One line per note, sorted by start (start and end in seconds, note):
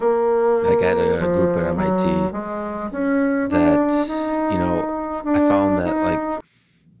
0.00 1.17 A#3
1.19 1.75 F3
1.75 2.32 F#3
2.32 2.90 G#3
2.91 3.50 C#4
3.50 4.07 D4
4.07 5.23 D#4
5.23 5.82 D4
5.84 6.41 D#4